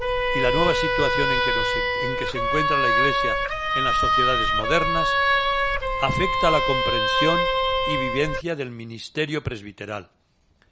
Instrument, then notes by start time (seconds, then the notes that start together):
oboe
0.00 B4
2.34 C#5
3.49 D#5
4.63 C#5
5.81 C5